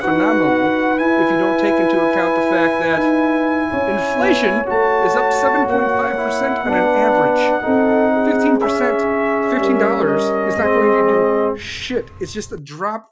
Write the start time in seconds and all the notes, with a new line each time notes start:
0.00 D#4 F#4 B4 F#5
0.98 E4 G#5
2.94 D#4
3.70 C#4 C#5
4.16 B3
4.66 A3 F#4 A5
5.66 A#3 F#5
6.16 E4
6.63 B3 D4 B4
7.61 C4 D#4 A4
8.13 G#4
8.60 C#4 E5
9.57 G3 A#4
10.06 D#5
10.57 G#3 C4 G#4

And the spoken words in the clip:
phenomenal if you don't take into account the fact that inflation is up 7.5% on an average. 15%, $15 is not going to do shit. It's just a drop